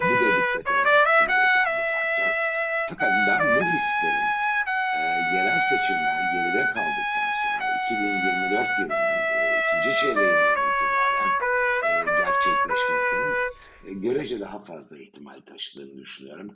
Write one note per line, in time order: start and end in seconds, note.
0.00 0.61 B4
0.65 0.84 C#5
0.84 1.05 D5
1.05 1.26 E5
1.28 1.65 F#5
1.65 2.92 E5
2.99 3.39 F#5
3.39 3.60 D5
3.60 4.66 G#5
4.66 6.75 F#5
6.75 7.59 G#5
7.60 8.86 F#5
8.89 10.15 E5
10.15 10.55 D5
10.55 11.40 C#5
11.40 11.82 B4
11.82 12.03 E5
12.06 12.25 D5
12.25 12.68 C#5
12.69 13.53 B4